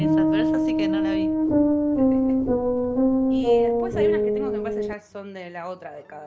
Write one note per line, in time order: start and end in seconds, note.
0.00 1.48 D#4
1.50 1.95 D4
1.95 2.45 C4
2.46 2.95 B3
2.95 3.43 C4
3.43 3.92 A#3
3.93 4.91 G#3